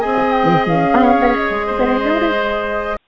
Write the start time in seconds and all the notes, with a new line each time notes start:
0.00 C4 G#4 D#5 G#5
0.31 G5
0.68 C#4 F5
1.02 C#5
1.35 D#5
1.50 G#3
1.66 C5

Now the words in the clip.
Mhm. um, but I- but I noticed